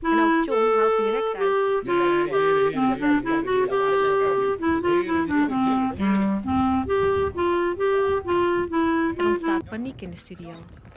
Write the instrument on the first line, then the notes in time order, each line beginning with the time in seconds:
clarinet
0.02 E4
0.47 A4
1.37 G4
1.85 F4
2.29 G4
2.73 C4
2.98 D4
3.22 E4
3.44 F#4
3.68 G4
4.59 E4
4.81 F4
5.05 E4
5.27 D4
5.48 C4
5.96 G3
6.43 C4
6.86 G4
7.34 F4
7.76 G4
8.24 F4
8.68 E4
9.16 F4
9.39 E4